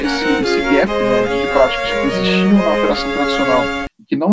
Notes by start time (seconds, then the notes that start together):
0.00 A#3 C#4 A#4 F#5
0.21 C4 D#4
0.42 C#4 F4 G#4 F5
0.62 F#4 A#4
0.84 G#3 G#4 C5 D#5
1.24 C#4 C#5 F5
1.49 C4
1.67 A#3 A#4
1.92 G#3
2.08 F#3 D#5
2.51 G#3 G#4 C5
2.92 C#4 C#5 F5